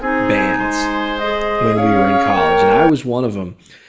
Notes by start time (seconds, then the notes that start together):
0.00 C4 D#4 G#4 G#5
0.57 G#3 C5
1.18 G#4 D#5
1.75 C#4 C#5 F5
2.34 A#3 A#4 G5